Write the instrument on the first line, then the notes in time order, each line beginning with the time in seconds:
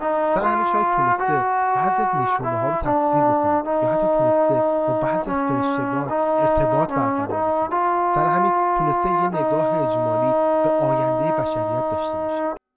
trombone
0.00 D#4
0.42 F4
1.19 F#4
2.43 E4
2.84 D4
3.64 D#4
5.25 C#4
6.09 D#4
6.88 C#4
7.30 D#4
7.70 F4
9.32 D#4